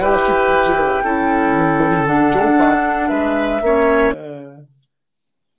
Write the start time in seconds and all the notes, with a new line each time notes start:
0.00 E4 G4 B4 G5
1.03 C#4 E4 A4
2.05 D4 F#5
3.08 G#3 B4 E5
3.61 A#3 C#4 C#5